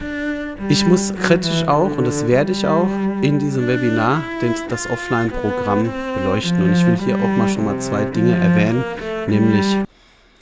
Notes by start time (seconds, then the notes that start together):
0.00 D4
0.58 G3
1.17 F#3
1.42 E3
1.73 D3
2.30 G3
3.58 D4
4.11 E4
4.71 F4
5.30 B3
5.85 C4
6.43 F3
6.98 G3
7.55 C3
8.14 F3
8.68 A#3
8.99 A3
9.31 G3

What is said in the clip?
ich muss kritisch auch, und das werde ich auch, in diesem Webinar den, das Offline-Programm beleuchten. Und ich will hier auch mal schon mal zwei Dinge erwähnen, nämlich